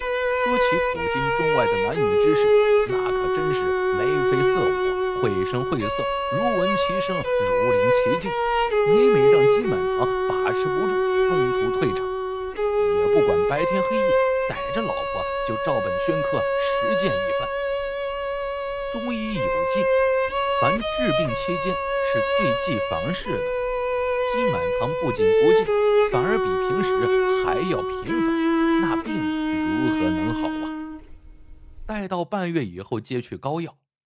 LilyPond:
\new Staff \with { instrumentName = "violin" } { \time 4/4 \tempo 4 = 62 b'4 ais'4 gis'4 fis'4~ | fis'2 cis''4. b'8~ | b'8 ais'8 gis'4 fis'2~ | fis'4 gis'4 c''4 cis''4~ |
cis''1 | c''4 cis''8 dis''8 cis''2 | b'2 a'8 gis'8 fis'4~ | fis'4 e'4 dis'2 | }